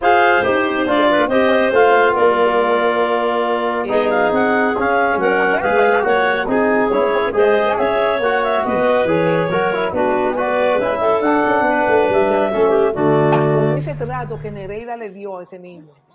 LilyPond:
<<
  \new Staff \with { instrumentName = "clarinet" } { \time 4/4 \tempo 4 = 139 f''4 c''4 d''4 dis''4 | f''4 d''2.~ | d''4 dis''8 f''8 fis''4 f''4 | fis''4 f''4 fis''4 gis''4 |
cis''4 dis''4 e''4 fis''8 e''8 | dis''4 cis''2 b'4 | d''4 e''4 fis''2 | e''2 d''2 | }
  \new Staff \with { instrumentName = "clarinet" } { \time 4/4 c''2~ c''8 b'8 c''4~ | c''4 ais'2.~ | ais'4 gis'2. | ais'4 b'4 cis''4 gis'4~ |
gis'4 c''4 cis''2 | b'2 ais'4 fis'4 | b'4. a'4. b'4~ | b'4 a'8 g'8 fis'2 | }
  \new Staff \with { instrumentName = "trombone" } { \time 4/4 gis'4 g'4 f'4 g'4 | f'1~ | f'4 dis'2 cis'4~ | cis'4 gis'4 fis'4 dis'4 |
e'4 gis'2 fis'4~ | fis'4 gis'4 fis'8 e'8 d'4 | fis'4 e'4 d'2~ | d'4 cis'4 a2 | }
  \new Staff \with { instrumentName = "tuba" } { \time 4/4 f'4 dis'4 d'4 c'4 | a4 ais2.~ | ais4 b4 c'4 cis'4 | fis4 gis4 ais4 c'4 |
cis'4 gis4 cis'4 ais4 | b4 e4 fis4 b4~ | b4 cis'4 d'8 cis'8 b8 a8 | g4 a4 d2 | }
>>